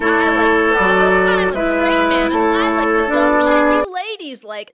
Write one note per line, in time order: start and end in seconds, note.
0.00 0.76 A3
0.00 0.76 E4
0.00 1.53 A4
0.00 0.75 C#5
0.75 1.52 F#3
0.75 1.55 F#4
0.75 1.52 D5
1.52 2.29 G#3
1.52 3.06 E4
1.52 2.31 B4
1.52 2.30 E5
2.32 3.09 A3
2.32 3.44 A4
2.32 3.09 C#5
3.06 3.84 B3
3.06 3.83 D4
3.06 3.84 D5
3.44 3.83 G#4